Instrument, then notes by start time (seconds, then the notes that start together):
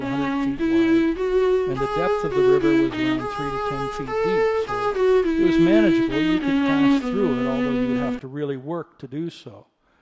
viola
0.00 C#4
0.59 E4
1.16 F#4
1.76 G#4
2.31 F#4
2.61 E4
2.93 D#4
3.19 G#4
4.07 A4
4.67 G#4
4.95 F#4
5.23 E4
6.10 D#4
6.41 C#4
7.01 B3